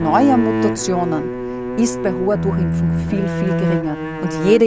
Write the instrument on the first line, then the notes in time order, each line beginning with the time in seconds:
cello
0.00 A2
0.76 B2
2.33 E2
3.10 E3
3.84 D#3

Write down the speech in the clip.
neuer Mutationen ist bei hoher Durchimpfung viel, viel geringer. Und jede